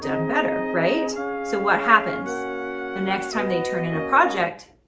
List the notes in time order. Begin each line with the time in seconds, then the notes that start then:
0.00 C4 D#4 G#4 D#5
1.13 C#4 F5
2.23 A#3 F#4 F#5
3.32 B3 D#5
3.91 A#3 C#4